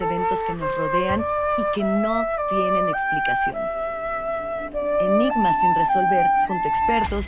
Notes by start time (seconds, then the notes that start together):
0.00 A4
0.60 C5
1.18 D5
1.78 E5
2.37 D5
2.92 G5
3.53 E5
4.73 D5
5.29 A5
5.88 G5
6.48 A5